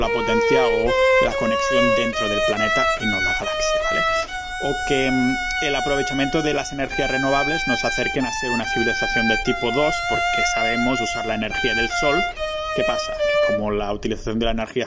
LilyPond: \new Staff \with { instrumentName = "violin" } { \time 4/4 \tempo 4 = 141 ais'2 c''4 cis''4~ | cis''4 dis''4 e''4 fis''4 | dis''4 e''4 fis''2~ | fis''1~ |
fis''16 g''2. a''8.~ | a''16 g''2 f''4.~ f''16~ | f''2. g''4 | f''4 dis''2 d''4 | }